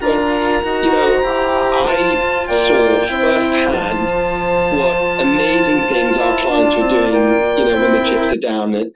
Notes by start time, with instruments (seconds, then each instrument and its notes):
0.00 bassoon D4, cello F4, horn A#4, oboe A#5
0.62 bassoon D#4, cello F#4
0.93 horn C5
1.22 bassoon E4, cello G4
1.85 bassoon F4, cello F4, oboe A5
2.47 bassoon A#3, horn D5, oboe G5
3.07 bassoon C4, cello E4, horn C5
3.72 bassoon F3, cello F4, oboe A5
5.87 bassoon F4
6.18 bassoon E4
6.48 bassoon D4, horn D5
6.78 bassoon C4
7.10 bassoon A#3, oboe G5
7.72 bassoon C4, cello E4, horn C5
8.04 horn A#4